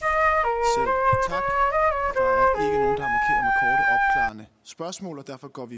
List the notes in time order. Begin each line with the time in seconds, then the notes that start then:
0.01 D#5
0.43 A#4
0.85 C5
1.30 C#5
1.71 D#5
1.91 C#5
2.14 C5
2.54 G#4
3.00 G#5
3.42 G5